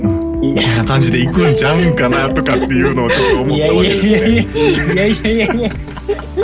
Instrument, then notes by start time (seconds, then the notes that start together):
tuba
0.00 E4
0.93 E3
1.36 A3
1.82 B3
2.27 C4
2.73 F3
3.15 G3
3.62 A3
3.85 G3
4.08 A3
4.30 G2
4.54 D3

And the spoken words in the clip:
いやこんな感じで行くんちゃうんかなとかっていうのをちょっと思ったわけいやいやですね。いやいやいやいやいや